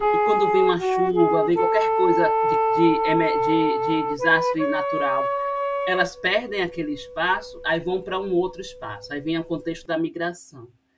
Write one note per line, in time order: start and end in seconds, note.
0.00 0.74 G#4
0.76 1.12 F#4
1.12 1.50 G#4
1.54 4.18 A4
4.18 4.56 B4
4.56 6.08 C#5
6.08 9.86 B4